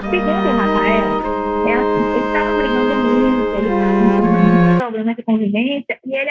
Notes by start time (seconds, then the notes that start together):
0.00 G3 A#3 A#4 D#5
0.60 D#4
1.23 G#3 G#4 C5
3.64 G3 F4
4.21 F3 C#5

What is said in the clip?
Segundo o Rafael, é assim, eles estavam brigando muito, eles estavam tendo muitos problemas de convivência e ele